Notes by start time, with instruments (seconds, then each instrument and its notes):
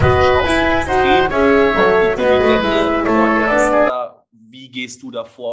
0.00 double bass B3, horn F#4, oboe B4, flute D#5
0.44 horn E4, double bass E4, flute G#5
0.86 double bass D#4, horn F#4, oboe C5, flute F#5
1.29 double bass C#4, horn G#4, oboe C#5, flute E5
1.74 double bass F#3, horn A4
2.16 double bass B3, horn F#4, oboe B4, flute D#5
2.41 double bass A3
2.59 double bass G#3, horn E4, flute E5
3.04 double bass A3, oboe A4, flute C#5
3.46 double bass B3, horn D4, flute D5
3.71 oboe G#4